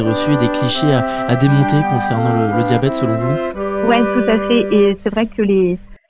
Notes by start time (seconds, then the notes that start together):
0.00 B3 D4 G4 D5
0.72 C4 E5
1.42 G3 D4 G5
1.78 B3
2.11 A3 C4 F5
2.46 B3 D4
2.82 C4 E4 E5
3.17 F4 C5
3.53 G3 G4 B4 D5